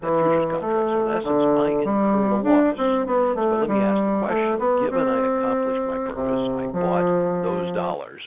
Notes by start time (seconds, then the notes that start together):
0.01 E3
0.61 A3
1.23 D3
1.84 G3
2.43 D4
2.77 C4
3.06 B3
3.35 A3
3.67 G3
4.27 A3
4.58 B3
4.90 C4
6.14 C3
6.72 F3